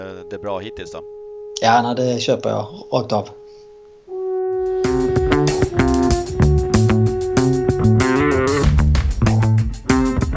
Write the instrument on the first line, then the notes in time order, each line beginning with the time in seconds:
horn
0.00 G#4
4.07 F#4
5.70 F4
6.25 F#4